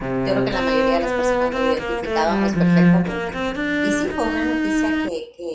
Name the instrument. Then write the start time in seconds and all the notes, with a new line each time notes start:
cello
0.00 C3
0.52 C4
1.01 B3
1.52 C4
1.78 A#3
2.05 A3
2.27 G3
2.54 F3
3.07 A#3
3.33 C4
3.55 D4
4.10 D#4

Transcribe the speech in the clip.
yo creo que la mayoría de las personas lo identificábamos perfectamente. Y sí, fue una noticia que,